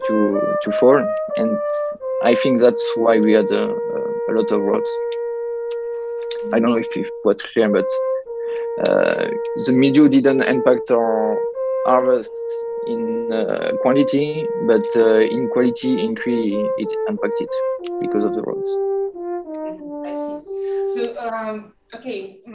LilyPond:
\new Staff \with { instrumentName = "horn" } { \time 4/4 \tempo 4 = 91 c''8 d''8 dis''4 d''4 c''4 | ais'1~ | ais'2.~ ais'8 c''8~ | c''8 ais'2. a'8~ |
a'8 ais'4 c''4 ais'4.~ | ais'8 c''4 ais'2~ ais'8 | a'8 ais'8 c''8 a'8 ais'8 c''8 f'4 | g'4 f'8 dis'8 d'4 g'4 | }